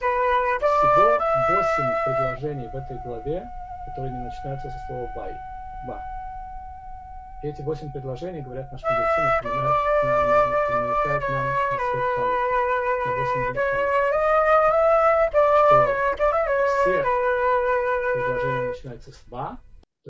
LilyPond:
\new Staff \with { instrumentName = "flute" } { \time 4/4 \tempo 4 = 102 b'4 d''4 e''2 | fis''1~ | fis''1~ | fis''2. e''4 |
d''2. cis''4 | b'2. cis''4 | dis''4 e''4 d''4 cis''8 d''16 e''16 | cis''4 b'2. | }